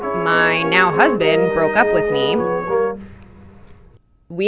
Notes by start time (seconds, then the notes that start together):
0.00 C#4 E4 G#4 C#5
0.28 B3 D#4
0.58 A#3 C#4 G4
0.87 G#3 C4 G#4
1.18 G3 A#3 A#4 D#5
1.50 D#4
1.78 G#3 G#4
2.07 B3
2.37 F3 C#5
2.67 G3 A#3 A#4